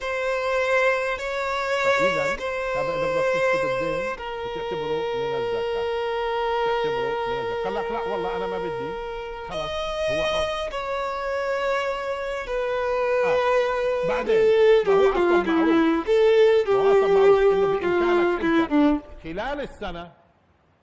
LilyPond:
\new Staff \with { instrumentName = "violin" } { \time 4/4 \tempo 4 = 101 c''2 cis''2 | c''2. ais'4~ | ais'1~ | ais'1 |
dis''2 cis''2~ | cis''4 b'2. | a'4 g'8 f'8 e'4 a'4 | g'2 f'4 e'8 d'8 | }